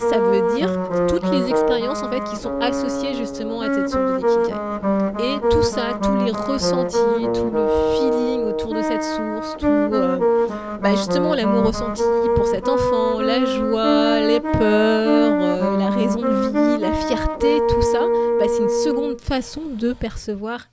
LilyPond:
\new Staff \with { instrumentName = "bassoon" } { \time 4/4 \tempo 4 = 100 ais4 fis8 f8 fis8 dis8 gis4 | cis2 cis'8 c'8 ais8 gis8 | g8 gis8 ais8 gis8 g8 gis8 f8 ais8 | ais,8 dis2 dis'4. |
d'8 c'8 ais8 gis8 g8 f8 g8 gis8 | ais4 b4 c'4 d'4 | dis'4 d'4 g4 c'8 d'8 | dis'4 ais2. | }